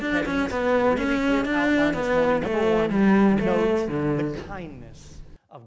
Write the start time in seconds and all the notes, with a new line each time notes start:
0.00 D4
0.25 C#4
0.50 B3
0.97 C#4
1.45 D4
1.93 B3
2.44 A3
2.89 G3
3.40 A3
3.88 D3